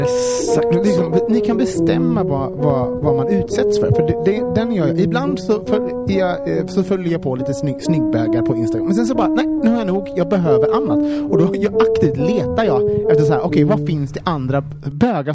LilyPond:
\new Staff \with { instrumentName = "tuba" } { \time 4/4 \tempo 4 = 138 b4 ais4 b8 ais8 gis8 fis8 | e4 fis4 b4 ais4 | gis4 ais4 b4 e4 | fis4 b4 cis'4 fis4~ |
fis4 cis'4 dis'4 e'4~ | e'4 dis'4 cis'2 | a4 d'4 g4 a4 | b4 gis4 a4 d4 | }